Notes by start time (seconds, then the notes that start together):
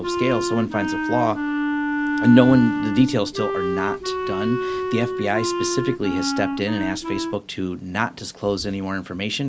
0.00 F4
0.68 D#4
1.32 D4
3.33 G4
4.00 F#4
5.30 F4
5.99 C#4
6.62 D#4
7.02 E4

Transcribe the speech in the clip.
of scale. Someone finds a flaw, and no one, the details still are not done. The FBI specifically has stepped in and asked Facebook to not disclose any more information